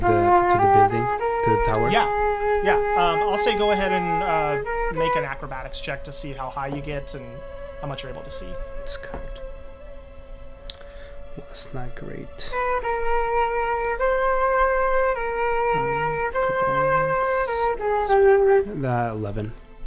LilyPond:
\new Staff \with { instrumentName = "flute" } { \time 4/4 \tempo 4 = 103 f'4 g'8 gis'8 ais'4 gis'4~ | gis'1 | ais'8 b'8 cis''2.~ | cis''1~ |
cis''1~ | cis''4. b'8 ais'2 | c''2 ais'2 | c''2 ais'8 gis'8 g'4 | }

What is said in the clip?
the to the building, to the tower? Yeah, yeah. Um, I'll say go ahead and uh, make an acrobatics check to see how high you get and how much you're able to see. It's good. Was not great. Um, acrobatics plus four. The eleven.